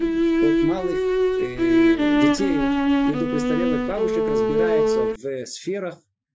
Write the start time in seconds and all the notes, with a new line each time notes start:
0.00 E4
0.78 F#4
1.58 E4
1.97 D4
2.38 C#4
3.13 B3
3.97 A3